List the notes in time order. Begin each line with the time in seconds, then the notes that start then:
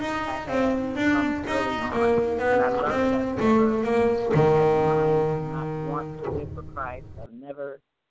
0.00 D#4
0.47 C4
0.95 D4
1.46 D#4
1.92 A#3
2.38 B3
2.90 C4
3.39 A3
3.84 A#3
4.34 D#3